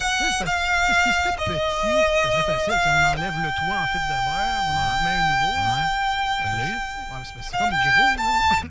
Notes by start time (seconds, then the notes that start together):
0.00 F#5
0.46 F5
1.38 D#5
2.69 F5
3.17 G5
7.52 F5
7.71 G5
8.17 A5